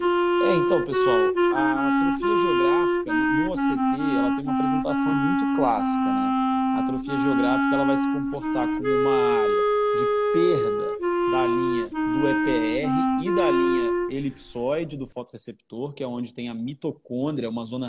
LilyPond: \new Staff \with { instrumentName = "clarinet" } { \time 4/4 \tempo 4 = 136 f'2 fis'4 f'8 dis'8 | cis'4 f'2 dis'4 | cis'8 c'8 cis'4 c'4 cis'4~ | cis'4 c'2. |
cis'2. dis'4 | gis'1~ | gis'4 f'2 dis'4~ | dis'4 c'4 f'2 | }